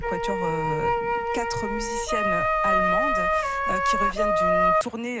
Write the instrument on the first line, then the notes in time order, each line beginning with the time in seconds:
flute
0.01 A#4
2.07 D#5
3.42 C#5
4.15 D#5